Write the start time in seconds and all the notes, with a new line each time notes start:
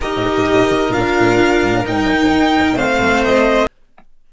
0.00 D#4 G4 A#4 D#5
0.90 D4 F4 F5
1.84 D#4 G5
2.75 A3 C4 C5 F5
3.24 D#5